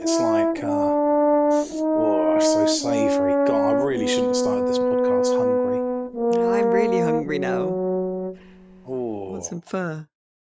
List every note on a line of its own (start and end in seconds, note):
0.00 0.56 E4
0.57 1.68 D4
1.69 2.78 D#4
2.78 3.89 C#4
3.91 6.13 B3
6.13 7.24 A#3
7.25 8.36 F#3